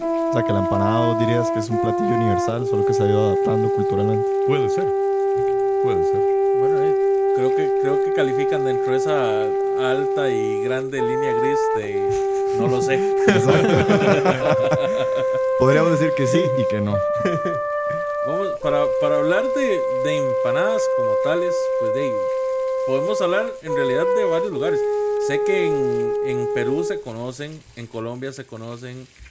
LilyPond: \new Staff \with { instrumentName = "horn" } { \time 4/4 \tempo 4 = 71 e'2 f'4 g'4~ | g'1~ | g'1~ | g'4 a'4 g'2~ |
g'4 c''2. | d''2 c''2~ | c''1 | b'4 gis'2. | }